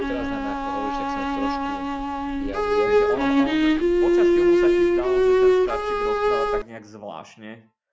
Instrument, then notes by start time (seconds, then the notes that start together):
viola
0.00 C#4
2.53 G#4
3.17 C#4
3.46 D#4
3.79 F4
5.03 F#4
5.69 G#4